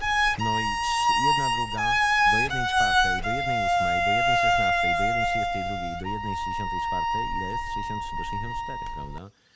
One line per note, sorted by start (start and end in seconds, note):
0.00 0.35 G#5
0.39 1.77 A#5
1.77 2.48 G#5
2.50 3.20 F#5
3.23 6.03 F5
6.03 9.18 A#5